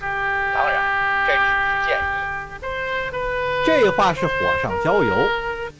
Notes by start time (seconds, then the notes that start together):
0.00 G4
2.62 C5
3.12 B4
4.15 C5
4.68 A#4